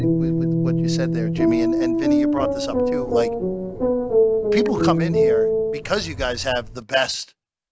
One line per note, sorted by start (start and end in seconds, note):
0.00 1.36 E3
1.38 2.02 E4
2.02 2.36 D4
2.38 2.72 C#4
2.73 3.07 B3
3.11 3.40 A#3
3.40 3.74 F#3
3.80 4.10 B3
4.10 4.43 A3
4.43 4.77 G#3
4.77 5.11 E3
5.12 5.80 A3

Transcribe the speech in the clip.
with, with what you said there, Jimmy, and, and Vinny, you brought this up too. Like people come in here because you guys have the best